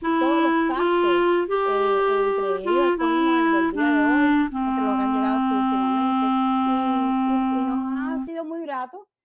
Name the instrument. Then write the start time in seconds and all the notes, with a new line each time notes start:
clarinet
0.02 E4
0.75 F4
1.47 G4
2.64 F4
2.97 E4
3.74 D4
4.51 C4